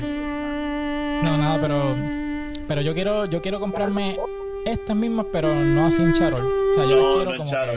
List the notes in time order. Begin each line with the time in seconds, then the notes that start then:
0.00 D4
2.72 G4
5.42 E4
6.37 G4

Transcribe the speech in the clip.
Disculpa. No, nada, pero pero yo quiero yo quiero comprarme estas mismas, pero no así en charol. O sea, yo No, las quiero no en como charol.